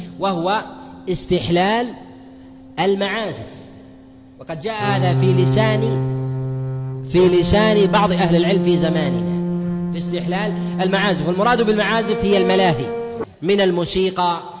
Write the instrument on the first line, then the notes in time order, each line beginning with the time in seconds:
double bass
0.00 C4
4.79 C3
7.22 F3
12.01 A#3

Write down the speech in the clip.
وهو استحلال المعازف. وقد جاء هذا في لسان في لسان بعض أهل العلم في زماننا. في استحلال المعازف. والمراد بالمعازف هي الملاهي. من الموسيقى